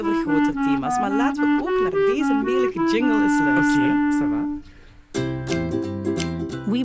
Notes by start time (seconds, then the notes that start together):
0.00 E4
0.24 D4
0.52 C#4
0.80 B3
1.06 C#4
1.34 D4
1.63 F#4
1.91 G4
2.16 C#4
2.42 F#4
2.74 E4
2.98 D4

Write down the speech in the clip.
over grotere thema's. Maar laten we ook naar deze melige jingle eens luisteren. Oké, okay, ça va. We